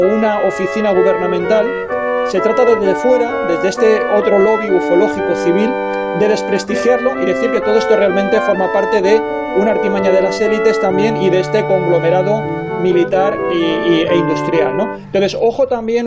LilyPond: <<
  \new Staff \with { instrumentName = "trumpet" } { \time 4/4 \tempo 4 = 128 e''2. fis''8 e''8 | d''4 e''4 fis''2 | d''4 e''4 fis''4 g''4~ | g''2~ g''16 d''4 e''8.~ |
e''16 fis''4 g''4 a''4 fis''8.~ | fis''4~ fis''16 e''2 fis''8.~ | fis''1 | cis''4 d''4 c''4 b'4 | }
  \new Staff \with { instrumentName = "horn" } { \time 4/4 cis''1 | b'4 a'4. b'8 cis''4 | b'4. a'4. b'4~ | b'2~ b'16 d''4 c''8.~ |
c''4~ c''16 d''4 a'4.~ a'16~ | a'16 b'2 a'4.~ a'16~ | a'1 | e'4 fis'8 g'8 a'8 fis'8 g'4 | }
  \new Staff \with { instrumentName = "trombone" } { \time 4/4 gis'2 a'4 ais'4 | fis'4 e'4 d'4 cis'4 | fis'4 e'4 d'2~ | d'2~ d'16 g'4.~ g'16~ |
g'16 a'4 g'8 f'8 e'4 d'8.~ | d'2~ d'16 cis'4 d'8.~ | d'2. a8 b8 | cis'8 b8 a4 d'2 | }
  \new Staff \with { instrumentName = "tuba" } { \time 4/4 cis'2 a8 gis8 fis4 | b4 cis'4 d'4 ais4 | b4 cis'4 d'4 g4~ | g2~ g16 b4 c'8.~ |
c'16 b8 a8 b4 cis'4 d'8 cis'16~ | cis'16 b8 a8 g4 a4 d8.~ | d2~ d8 e8 fis8 g8 | a8 g8 fis8 e8 d4 g4 | }
>>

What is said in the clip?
una oficina gubernamental, se trata desde fuera, desde este otro lobby ufológico civil, de desprestigiarlo y decir que todo esto realmente forma parte de una artimaña de las élites también y de este conglomerado militar e industrial, ¿no? Entonces, ojo también